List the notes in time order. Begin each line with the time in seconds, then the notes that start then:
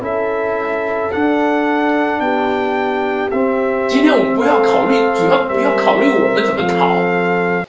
0.00 C#4 E4 A4 E5
1.12 D4 F#5
2.20 B3 G4 G5
3.30 C4 E5
4.38 A3 A4 F5
5.48 G3 A#4 E5
6.57 F3 A4 F5